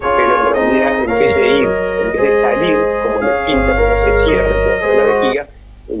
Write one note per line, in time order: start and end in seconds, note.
0.00 0.54 C#4
0.00 0.55 F4
0.00 1.07 G#4
0.00 0.53 C#5
0.53 1.07 C4
0.53 1.08 D#4
0.53 1.07 D#5
1.07 1.33 A#3
1.07 2.15 A#4
1.07 2.14 C#5
1.07 1.60 F5
1.33 1.60 G#3
1.61 2.15 F#3
1.61 3.20 D#5
2.15 3.20 G#3
2.15 3.76 G#4
2.15 3.22 C5
3.20 3.47 C#4
3.20 4.81 C#5
3.20 4.27 F5
3.50 3.77 C4
3.76 4.00 A#3
3.76 4.81 A#4
4.00 4.27 G#3
4.27 4.82 F#3
4.27 5.33 D#5
4.81 5.33 G#3
4.81 5.07 G#4
4.81 5.33 C5
5.07 5.33 F#4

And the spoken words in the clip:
pero en realidad, en vez de ir, en vez de salir, como el esfínter no se cierre, que va para la vejiga,